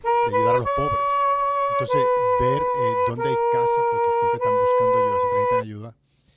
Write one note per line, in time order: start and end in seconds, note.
0.03 0.30 A#4
0.30 0.61 B4
0.62 1.87 C#5
1.87 3.12 B4
3.16 4.38 A#4
4.38 5.63 B4